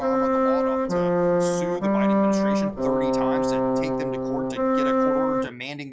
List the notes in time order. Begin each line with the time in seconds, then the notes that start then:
0.00 C4
0.88 F3
1.80 G3
2.76 C3
4.54 C4